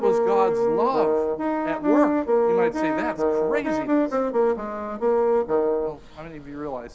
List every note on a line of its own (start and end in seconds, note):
0.00 0.91 A#3
0.92 1.37 D#3
1.37 1.81 D#4
1.81 2.26 D4
2.26 2.71 A#3
2.73 3.16 D#4
3.16 3.61 D#3
3.63 3.86 D#4
3.86 4.08 D4
4.11 4.32 C4
4.32 4.55 A#3
4.56 4.99 G#3
4.99 5.44 A#3
5.47 5.92 D#3